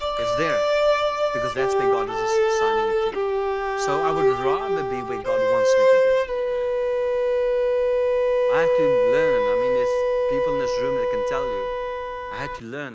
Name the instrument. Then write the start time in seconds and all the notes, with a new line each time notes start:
violin
0.00 D5
1.55 G4
2.07 A4
3.13 G4
5.24 C5
6.27 B4